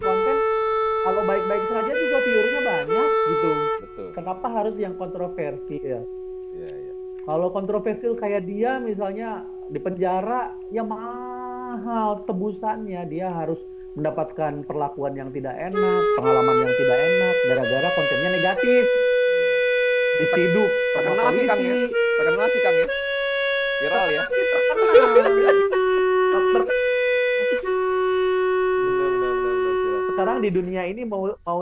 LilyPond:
\new Staff \with { instrumentName = "clarinet" } { \time 4/4 \tempo 4 = 63 a'2 b'4 a'4 | fis'1~ | fis'1~ | fis'1~ |
fis'8 gis'8 a'8 b'4 cis''4 b'8~ | b'2. ais'8 b'8 | cis''4. b'8 a'8 g'8 fis'4 | b'4 fis'2. | }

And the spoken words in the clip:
konten kalau baik-baik saja juga viewernya banyak gitu. Betul. Kenapa harus yang kontroversial? Iya iya. Kalau kontroversial kayak dia misalnya di penjara ya mahal tebusannya dia harus mendapatkan perlakuan yang tidak enak, pengalaman yang tidak enak gara-gara kontennya negatif, Iya. diciduk terkenal sih, Kang, polisi. Terkenal sih Kang ya. Viral ya. Terkenal sih, terkenal. Terkenal. Benar benar benar benar viral. sekarang di dunia ini mau mau